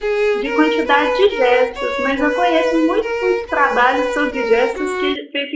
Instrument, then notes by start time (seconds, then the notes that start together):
violin
0.01 G#4
0.44 A#4
0.85 B4
1.28 A#4
1.75 C#5
2.15 B4
3.01 A#4
3.48 B4
4.31 A#4
4.76 F#4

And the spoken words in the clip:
de quantidade de gestos, mas eu conheço muito, muito trabalho sobre gestos que é feito